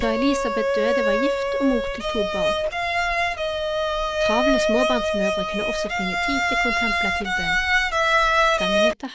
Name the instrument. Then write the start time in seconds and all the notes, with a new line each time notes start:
violin
0.00 C#5
1.99 D#5
2.71 F5
3.36 D#5
5.89 F5
7.24 F#5
7.91 E5
8.58 D#5